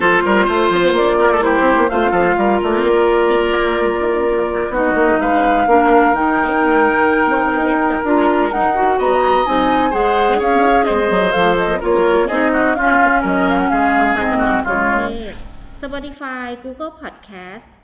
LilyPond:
<<
  \new Staff \with { instrumentName = "flute" } { \time 4/4 \tempo 4 = 127 c''2 d''4 c''4 | f''4. d''2~ d''8~ | d''2 dis''4 f''4~ | f''4 g''2.~ |
g''4 ais''4 fis''4 ais''4 | gis''4 fis''4 f''4 dis''4 | f''8 dis''8 cis''4 dis''4 f''4 | dis''8 f''16 fis''16 f''4 dis''4 cis''4 | }
  \new Staff \with { instrumentName = "oboe" } { \time 4/4 a'8 ais'8 c''4. ais'16 a'16 g'4 | c''8 a'8 ais'2.~ | ais'2 fis'4 b'4 | ais'1~ |
ais'2. dis''4~ | dis''4 c''4 cis''4 c''4~ | c''4 ais'4 gis'8 fis'8 f'4 | ais'4 gis'4. fis'8 f'4 | }
  \new Staff \with { instrumentName = "clarinet" } { \time 4/4 f'2. e'4 | f'1~ | f'2 dis'2 | d'4 dis'2.~ |
dis'4 f'4 dis'8 fis'4. | dis'4 gis'2. | a'4 f'4 dis'4 cis'4~ | cis'2 c'4 gis4 | }
  \new Staff \with { instrumentName = "bassoon" } { \time 4/4 f8 g8 a8 f8 ais4. c'16 ais16 | a8 f8 g8 a8 ais2~ | ais2 b8 ais8 gis4 | ais4 dis2. |
dis'4 d'4 dis'4 b4 | c'4 gis4 cis'4 gis8 fis8 | f4 ais4 c'4 cis'4 | fis4 gis4 gis,4 cis4 | }
>>